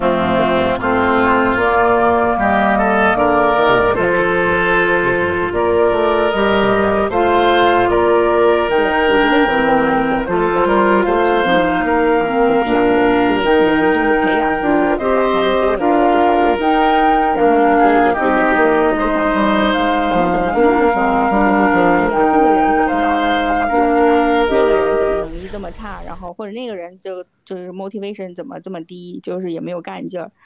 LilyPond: <<
  \new Staff \with { instrumentName = "flute" } { \time 4/4 \tempo 4 = 76 f'4 c''4 d''4 dis''4 | d''4 c''2 d''4 | dis''4 f''4 d''4 g''4~ | g''4 c''4 f''2~ |
f''4 g''2 dis''4 | f''4 g''4 f''4 dis''4~ | dis''4 f''2. | g''4 f''2 dis''4 | }
  \new Staff \with { instrumentName = "oboe" } { \time 4/4 c'4 f'2 g'8 a'8 | ais'4 a'2 ais'4~ | ais'4 c''4 ais'2~ | ais'4 a'8 ais'8 c''4 ais'4~ |
ais'2. c''4 | ais'2~ ais'8 gis'8 g'4 | c''2 ais'2~ | ais'4 c''4 ais'2 | }
  \new Staff \with { instrumentName = "clarinet" } { \time 4/4 a4 c'4 ais2~ | ais4 f'2. | g'4 f'2 dis'8 d'8 | c'4 f'4. dis'4 c'8 |
d'4 dis'4. f'8 g'4 | f'4 dis'4 d'4 dis'4~ | dis'2 d'8 c'8 d'4 | dis'2 d'4 g'4 | }
  \new Staff \with { instrumentName = "bassoon" } { \time 4/4 f4 a4 ais4 g4 | d8 dis8 f2 ais8 a8 | g4 a4 ais4 dis4 | e4 f8 g8 a8 f8 ais4 |
ais,4 dis4 dis'8 d'8 c'4 | d'4 dis'4 ais4 c'8 ais8 | gis8 g8 gis8 f8 ais8 gis8 g8 f8 | dis4 gis4 ais4 dis4 | }
>>